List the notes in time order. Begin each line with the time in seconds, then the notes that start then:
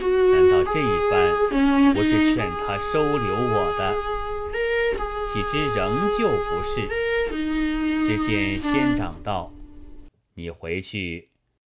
0.00 F#4
0.65 G#4
1.51 C#4
1.94 D#4
2.38 G#4
4.53 A#4
4.98 G#4
6.90 A#4
7.30 D#4
8.63 D4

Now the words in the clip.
难道这一番不是劝他收留我的？岂知仍旧不是。只见仙长道：“你回去